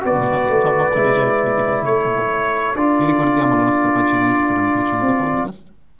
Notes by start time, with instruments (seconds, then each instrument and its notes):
0.00 tuba B3, trombone F#4, horn B4, trumpet D5
0.48 tuba A3
0.93 tuba G#3, trombone E4
1.84 tuba A3, horn A4, trumpet C#5
2.74 tuba D4, trombone F4, trumpet D5
5.01 tuba C4